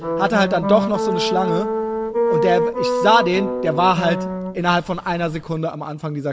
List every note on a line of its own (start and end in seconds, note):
0.00 0.30 E3
0.31 0.60 F#3
0.60 0.90 G3
0.92 2.12 A3
2.12 2.72 A#3
2.72 3.30 B3
3.30 3.91 B2
3.94 4.55 F#3